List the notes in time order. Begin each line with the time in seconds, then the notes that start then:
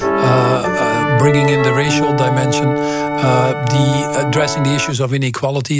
0.00 G3 C#4 E4 A4
0.62 F#3 D4 A4 D5
0.92 D3
1.22 A3 E5
1.55 C#4
1.84 D3 D4 F#5
3.72 D4
4.31 C#4 E4